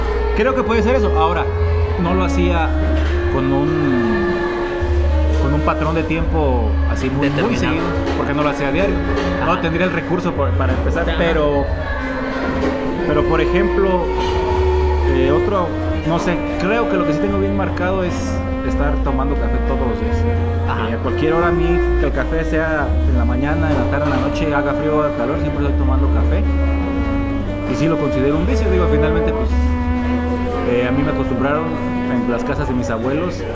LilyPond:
\new Staff \with { instrumentName = "viola" } { \time 4/4 \tempo 4 = 59 gis'2 cis'8 dis'8 f'4~ | f'4 dis'4 cis'2~ | cis'2.~ cis'8. c'16~ | c'8. f'4 fis'4 f'8 dis'8 d'16~ |
d'4.~ d'16 c'4 ais4~ ais16~ | ais8. f'4 dis'4 d'4~ d'16~ | d'2 cis'4 d'4 | a4 b4 c'4 b4 | }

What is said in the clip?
Creo que puede ser eso. Ahora, no lo hacía con un con un patrón de tiempo así muy, muy seguido, porque no lo hacía a diario. Ajá. No tendría el recurso por- para empezar, Ajá. pero pero por ejemplo, eh, otro, no sé, creo que lo que sí tengo bien marcado es estar tomando café todos los días. Ajá. Que a cualquier hora a mí, que el café sea en la mañana, en la tarde, en la noche, haga frío o haga calor, siempre estoy tomando café. Y sí lo considero un vicio, digo, finalmente pues eh, a mí me acostumbraron en las casas de mis abuelos,